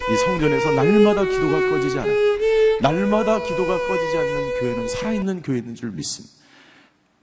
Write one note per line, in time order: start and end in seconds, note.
0.00 0.39 B4
0.41 0.80 A#4
0.80 1.20 G#4
1.20 2.00 F#4
2.02 2.39 G#4
2.39 2.79 A4
2.82 5.22 B4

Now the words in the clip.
이 성전에서 날마다 기도가 꺼지지 않았다. 날마다 기도가 꺼지지 않는 교회는 살아있는 교회인 줄 믿습니다.